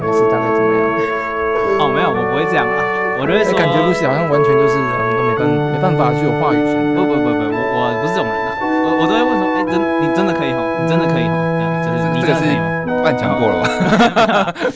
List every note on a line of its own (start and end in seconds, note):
0.00 1.61 A3
0.00 1.08 A3
0.00 1.08 E4
0.00 2.14 C#5
1.08 2.14 E4
1.08 3.25 A4
1.64 2.13 G3
2.13 3.20 F#3
2.13 3.21 F#4
2.13 3.21 D5
3.23 4.30 G#3
3.23 5.37 E4
3.23 4.29 B4
3.23 4.31 E5
4.29 5.36 A3
4.29 8.58 A4
4.29 5.36 C#5
5.36 6.43 D3
5.36 7.50 D4
5.36 7.51 F#5
6.46 7.53 D4
7.50 8.60 C#4
7.50 8.57 E4
7.50 9.65 A5
8.59 9.68 D#4
8.59 9.65 F#4
8.59 13.41 B4
9.65 12.86 E4
9.65 10.74 E4
9.65 12.87 G#5
10.74 12.84 E3
12.84 13.91 B3
12.84 13.93 D#4
12.84 13.93 F#5
13.41 13.93 A4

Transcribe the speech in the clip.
还是大概怎么样？哦，没有，我不会这样啊。我觉得、欸、感觉 Lucy 好像完全就是我们都没办没办法去有话语权。不不不不，我我不是这种人呐、啊。我我都会问说，哎、欸，真你真的可以哈？你真的可以哈？这样就是你真的可以吗？半强迫了吧？